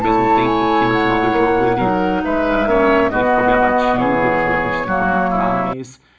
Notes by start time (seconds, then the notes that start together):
0.00 A3 E4 C#5 A5
0.45 G#5
0.92 F#5
1.32 A#3
1.76 F#3 D#4 A#4
2.24 G#3 B4 E5
2.65 A#3 C#4 C#5
3.09 B3 F#4 D#5
3.96 E3 G#4 C#5
4.86 F#3 A#3 F#4
5.30 E4